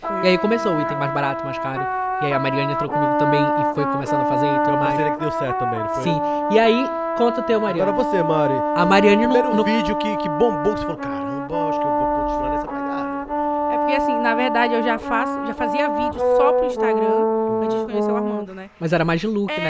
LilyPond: \new Staff \with { instrumentName = "trombone" } { \time 4/4 \tempo 4 = 104 e'2. fis'4 | e'4 d'4. cis'8 d'4~ | d'4 e'8 fis'8 e'8 d'4 e'8~ | e'4. d'2~ d'8~ |
d'2. cis'4 | d'2 cis'4 d'4~ | d'2 cis'4 d'4 | b4 a2 gis4 | }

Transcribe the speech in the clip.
E aí começou o item mais barato, mais caro, e aí a Mariana entrou comigo também, e foi começando a fazer e tudo uma mais. parceria que deu certo também, não foi? Sim, e aí, conta o teu, Mariana. Agora você, Mari. A Mariane no, Primeiro no vídeo que, que bombou, que você falou, caramba, acho que eu vou continuar nessa pegada. É porque, assim, na verdade, eu já faço, já fazia vídeo só pro Instagram Uhum. antes de conhecer o Armando, né? Mas era mais de look, né?